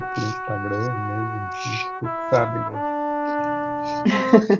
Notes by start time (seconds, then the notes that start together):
0.00 F#4
2.04 E4
2.73 D4
4.08 C4